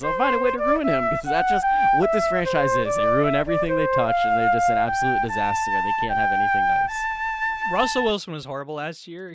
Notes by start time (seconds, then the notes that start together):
0.02 C5
0.58 D5
0.82 E5
1.23 F#5
1.62 G5
2.01 E5
2.44 C5
2.84 D5
3.23 E5
3.46 D5
3.68 C5
4.05 F5
4.86 G5
5.28 A5
6.08 G5
6.87 A5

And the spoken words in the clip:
They'll find a way to ruin him because that's just what this franchise is. They ruin everything they touch, and they're just an absolute disaster. and They can't have anything nice. Russell Wilson was horrible last year.